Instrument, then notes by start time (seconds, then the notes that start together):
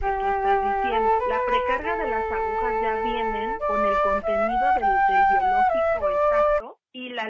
flute
0.01 G4
0.91 A4
1.19 B4
1.82 A4
3.60 D5
4.22 E5
4.48 F#5
4.81 G5
5.40 F#5
5.69 E5
6.00 D5